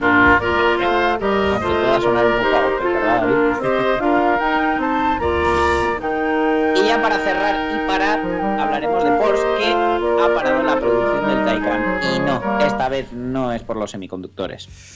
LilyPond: <<
  \new Staff \with { instrumentName = "flute" } { \time 4/4 \tempo 4 = 150 ais'4 d''4 f''4 dis''4~ | dis''4 d''4 c''2 | ais'4 dis''4 f''4 g''4 | a''4 ais''2 g''4~ |
g''1~ | g''8. gis''16 g''4 f''4 dis''4 | f''4 d''4 c''4 d''4 | dis''4 c''4 cis''2 | }
  \new Staff \with { instrumentName = "oboe" } { \time 4/4 f'4 ais'4 c''4 ais'4 | c''4 ais'2 a'4 | f'4 c''4 ais'2 | c''4 d''2 ais'4~ |
ais'1~ | ais'2. c''4~ | c''4 ais'4 g'8 a'8 ais'4~ | ais'4 gis'2 ais'4 | }
  \new Staff \with { instrumentName = "clarinet" } { \time 4/4 d'4 f'2 g'4 | f'2 g'4 f'8 dis'8 | d'4 g'4 f'4 dis'4~ | dis'4 f'2 dis'4~ |
dis'1~ | dis'2~ dis'8 d'8 g'4 | f'2 dis'4 f'4 | dis'2 gis4 ais4 | }
  \new Staff \with { instrumentName = "bassoon" } { \time 4/4 ais,4 ais4 a4 g4 | a4 ais4 dis'4 f'4 | ais4 c'4 d'4 dis'4 | c'4 ais2 dis4~ |
dis1~ | dis8 f8 g8 gis8 ais2 | a4 ais4 c'4 ais8 gis8 | g4 gis8 fis8 f4 g4 | }
>>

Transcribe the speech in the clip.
Vale. Aunque pueda sonar un poco a Opel, ¿verdad David? Un poco. Y ya para cerrar y parar, hablaremos de Porsche que ha parado la producción del Taycan. Y no, esta vez no es por los semiconductores.